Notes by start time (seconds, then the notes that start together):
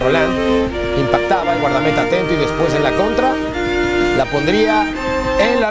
0.00 C4 G4 D#5
0.35 A4
0.69 A#3 F4 A#4 D5
1.42 A#2 D4 F5
2.10 D#3 G4 D#5
2.81 D#4
3.51 D4 F4 F5
4.22 D#4 G5
4.94 C4 C5 A5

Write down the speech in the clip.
Roland. Impactaba el guardameta atento y después en la contra la pondría en la